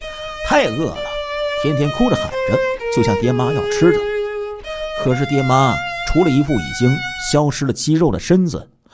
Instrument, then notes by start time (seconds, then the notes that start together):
violin
0.01 D#5
0.95 D5
1.83 D#5
2.30 C5
2.79 A#4
3.22 G#4
4.64 D#5
5.09 F5
6.47 F#5